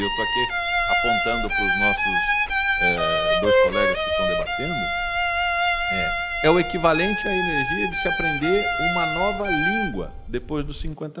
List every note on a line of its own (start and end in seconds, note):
0.00 0.49 A#5
0.49 1.48 F5
1.49 1.97 G5
1.97 2.47 G#5
2.49 2.97 G5
2.97 3.44 D#5
3.44 3.69 C5
3.71 3.94 C#5
3.94 4.44 D#5
4.45 6.93 F5
6.93 7.91 G#5
7.91 8.40 G5
8.41 9.41 F5
9.44 9.93 G5